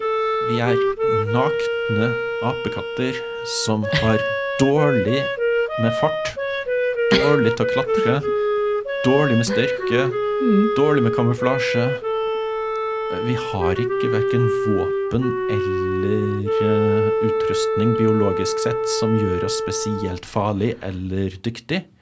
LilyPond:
\new Staff \with { instrumentName = "clarinet" } { \time 4/4 \tempo 4 = 95 a'4 g'8 a'8 ais'2~ | ais'2 cis''4. b'8 | cis''8 ais'8 dis''4 cis''8 b'8 ais'4 | b'8 a'8 gis'4 cis''4 b'8 fis'8 |
gis'2 b'4 a'4~ | a'4. g'16 fis'16 g'2 | fis'2 a'2~ | a'1 | }